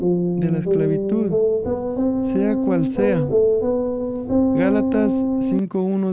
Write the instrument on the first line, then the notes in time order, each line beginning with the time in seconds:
tuba
0.00 F3
0.65 G3
1.30 A3
1.65 B3
1.96 C4
2.96 B3
3.30 A3
3.61 B3
4.29 C4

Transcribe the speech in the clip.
de la esclavitud, sea cual sea. Gálatas 5.1